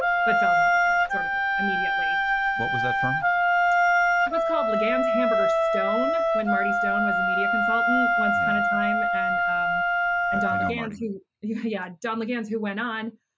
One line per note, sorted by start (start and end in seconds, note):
0.00 1.07 F5
1.08 3.21 G5
3.21 4.29 F5
4.30 6.44 E5
6.44 10.73 F5